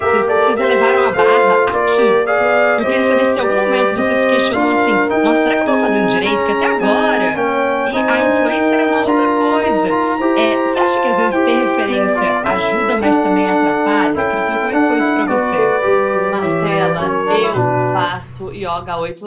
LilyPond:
<<
  \new Staff \with { instrumentName = "trumpet" } { \time 4/4 \tempo 4 = 106 e''8 d''8 e''4 f''4 d''4 | f''4 dis''4 d''4 dis''4 | f''4 g''4 gis''4 ais''4 | gis''4 g''4 gis''4 g''4 |
ais''2. a''4 | g''4 d''4 e''4 fis''4~ | fis''4 g''4 fis''4 d''4~ | d''4 e''8 d''8 cis''4 b'4 | }
  \new Staff \with { instrumentName = "horn" } { \time 4/4 ais'8 a'8 g'4 c''4 ais'4 | d''4 c''4 b'4 c''4 | ais'2 gis'2~ | gis'4 cis''4 c''4 ais'4~ |
ais'2 c''2~ | c''4 d''4 a'2~ | a'2. b'4~ | b'4 cis''8 b'8 ais'4 fis'4 | }
  \new Staff \with { instrumentName = "trombone" } { \time 4/4 g'4 c''4 f'4. g'8 | gis'4 g'2. | f'4 dis'2 cis'4 | dis'4 cis'4 dis'2 |
f'4 dis'8 f'8 g'4 f'4 | g'4. f'8 e'4 d'4~ | d'4 e'4 d'8 e'8 fis'4 | g'2 cis'8 d'16 e'16 d'4 | }
  \new Staff \with { instrumentName = "tuba" } { \time 4/4 ais2 a4 ais4~ | ais16 b8. c'4 g4 c'4 | d'4 dis'4 c'4 cis'4 | c'4 ais4 c'8 d'8 dis'4 |
d'4 dis'4 e'4 f'4 | e'4 b4 cis'4 d'4~ | d'4 cis'4 d'4 b8 a8 | g8 fis8 e4 fis4 b,4 | }
>>